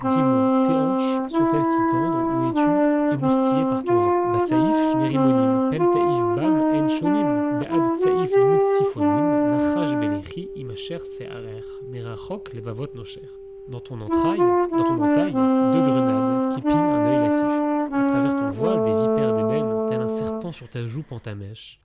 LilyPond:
\new Staff \with { instrumentName = "saxophone" } { \time 4/4 \tempo 4 = 94 c'2 e'2 | d'4 c'4 f'4 dis'4 | c'4 f'4 dis'4 d'4 | e'8 fis'8 g'4 d'2 |
g'1~ | g'2 e'8 f'8 e'8 d'8 | c'2 d'2 | cis'4 a2. | }